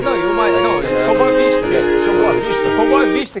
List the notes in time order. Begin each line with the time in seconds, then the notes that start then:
0.00 A#3 F4 A#4 C#5
0.82 C4 D#4 G#4 C5
1.61 D4 F4 A#4
2.39 D#4 G4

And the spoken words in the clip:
Não, e uma, não, isso foi Boa Vista. Quem? O seu Boa, Boa Vista? Foi o Boa Vista